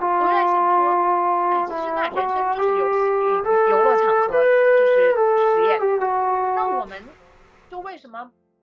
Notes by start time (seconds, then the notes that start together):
0.00 F4
1.69 E4
2.15 F#4
2.58 G4
3.44 A4
4.32 B4
5.16 A4
5.79 G4
6.00 F#4